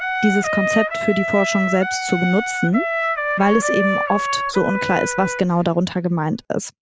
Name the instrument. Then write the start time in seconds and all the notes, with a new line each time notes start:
trumpet
0.00 F#5
0.43 D#5
0.90 E5
1.80 F#5
2.73 E5
3.16 D5
3.39 C#5
3.62 D5
4.07 C#5
4.54 B4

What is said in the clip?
dieses Konzept für die Forschung selbst zu benutzen, weil es eben oft so unklar ist, was genau darunter gemeint ist.